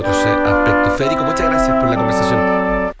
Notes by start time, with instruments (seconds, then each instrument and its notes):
0.00 bassoon B3, clarinet D4, oboe G4, flute D5
0.49 oboe F4
0.97 clarinet C4, bassoon C4, oboe E4, flute E5
1.94 bassoon F#3, oboe A4, flute D5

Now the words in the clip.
otros aspectos. Federico, muchas gracias por la conversación.